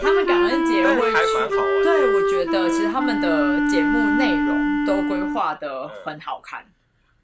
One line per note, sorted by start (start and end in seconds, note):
0.02 0.25 G4
0.25 0.49 F4
0.49 0.98 E4
0.98 1.47 A4
1.49 2.44 G4
2.44 2.93 E4
2.97 5.39 D4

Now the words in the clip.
他们感恩节会还蛮好玩，对，我觉得其实他们的节目内容都规划的很好看。